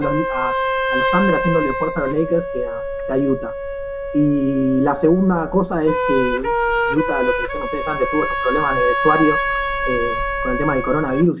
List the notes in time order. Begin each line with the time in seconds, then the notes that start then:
0.00 C5
2.14 C#5
5.86 B4
6.43 A#4
6.96 B4
7.48 C#5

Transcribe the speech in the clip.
los, a, los Thunder haciéndole fuerza a los Lakers que a, Utah. Y la segunda cosa es que Utah, lo que decían ustedes antes, tuvo estos problemas de vestuario eh, con el tema del coronavirus